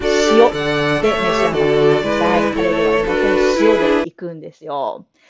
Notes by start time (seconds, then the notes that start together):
0.00 D4 F#4 A4 D5
0.25 G4
0.49 D3 A4 D5 F#5
1.02 A3 C#5 E5
1.26 G4
1.52 D3 F#4 A4 D5
2.02 G#3 E4 B4
2.54 A3 A4 C#5
3.06 D4 F#4 B4
3.56 E4 G#4
3.79 D4